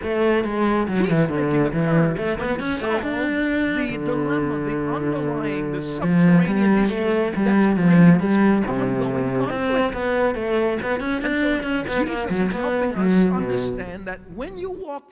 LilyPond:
\new Staff \with { instrumentName = "cello" } { \time 4/4 \tempo 4 = 139 a4 gis4 fis8 e8 d4 | e4 a8 b8 cis'8 a8 d'4~ | d'4 d2.~ | d2 f4 g4 |
a4 g4 f4 g4 | c2 c'4 b4 | a4 b8 cis'8 d'4 cis'8 b8 | ais8 fis8 b4 fis4 b,4 | }